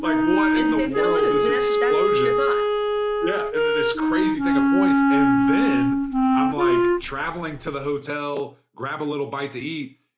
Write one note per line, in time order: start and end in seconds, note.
0.00 0.87 D#4
0.91 3.52 G#4
3.52 3.95 A#4
3.95 4.36 D#4
4.36 6.09 C#4
6.09 6.53 C4
6.56 6.99 F4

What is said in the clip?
like what in the world lose. this I mean, that's, explosion that's your thought yeah this crazy thing of points and then i'm like traveling to the hotel grab a little bite to eat